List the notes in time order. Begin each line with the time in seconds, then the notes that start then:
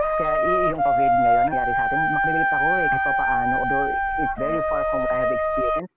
0.00 D#5
0.77 F5
1.50 G5
4.37 D#5